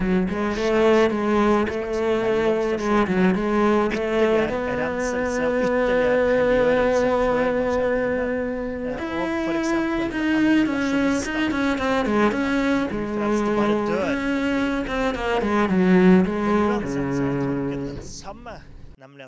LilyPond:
\new Staff \with { instrumentName = "cello" } { \time 4/4 \tempo 4 = 107 fis8 gis8 a4 gis4 a4~ | a4 gis8 fis8 gis4 a4 | b1~ | b1 |
e'2 dis'4 cis'4 | dis'8 cis'8 c'8 gis8 cis'4 gis4~ | gis4 cis'4. c'8 ais8 gis8 | fis4 gis4 cis2 | }